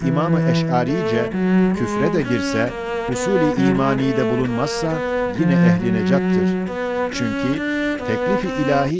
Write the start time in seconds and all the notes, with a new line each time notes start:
0.01 E3
0.87 A3
1.33 F#3
1.75 G#3
2.24 C#4
2.68 A#3
3.12 B3
3.56 F#3
3.75 G#3
4.00 A3
4.46 A#3
4.90 B3
5.38 F3
5.78 F#3
6.67 B3
7.12 C#4
7.56 D4
7.98 B3
8.44 C4